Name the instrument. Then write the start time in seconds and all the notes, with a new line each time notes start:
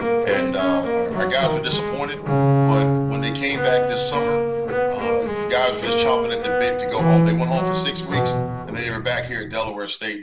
double bass
0.00 A#3
0.31 C4
0.58 C#4
0.84 A#3
1.14 F#3
1.42 D#3
1.71 G#3
2.27 C#3
3.56 B3
4.12 A#3
4.70 B3
5.00 A#3
5.25 G#3
5.85 A#3
6.41 B3
6.99 E3
7.55 F#3
8.13 B2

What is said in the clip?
And uh, our, our, guys were disappointed, but when they came back this summer, uh, guys were just chomping at the bit to go home. They went home for six weeks, and they were back here at Delaware State.